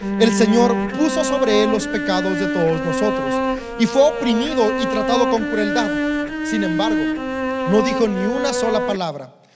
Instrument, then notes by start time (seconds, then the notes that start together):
cello
0.00 G3
0.90 C4
1.79 D4
2.69 C4
3.58 A#3
4.47 C4
5.38 D4
6.28 D#4
7.16 C4
8.04 B3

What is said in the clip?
el Señor puso sobre él los pecados de todos nosotros y fue oprimido y tratado con crueldad. Sin embargo, no dijo ni una sola palabra.